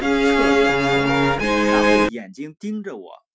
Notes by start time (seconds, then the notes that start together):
0.00 C#4 G#4 F5
0.69 C#3
1.05 A#4
1.39 G#3 D#4 C5 G#5